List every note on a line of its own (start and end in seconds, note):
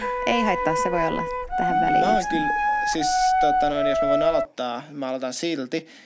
0.00 1.46 B4
1.48 2.21 F#5
2.21 2.95 G#5
2.97 3.71 F#5
3.72 4.45 E5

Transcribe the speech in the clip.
Ei haittaa, se voi olla tähän väliin. Mä oon kyllä, siis tota noin, jos mä voin aloittaa, mä aloitan silti,